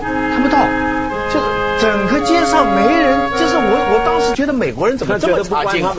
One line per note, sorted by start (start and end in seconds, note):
0.00 1.12 C4
0.00 1.10 D#4
0.00 1.08 G#4
0.00 2.19 G#5
1.08 2.20 G#3
1.08 3.28 G#4
1.08 2.17 C5
2.17 3.29 C#4
2.17 4.35 C#5
2.17 3.28 F5
3.29 3.83 C4
3.29 4.35 A#4
3.29 4.35 F#5
3.83 4.35 A#3